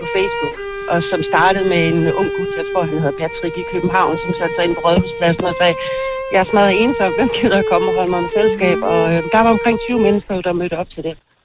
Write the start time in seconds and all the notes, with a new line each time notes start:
0.00 A#4
0.55 G4
3.25 A#4
5.40 C5
6.45 A#4
7.53 A4
8.07 A#4
8.31 A4
8.60 G4
8.84 A4
9.12 A#4
9.92 A4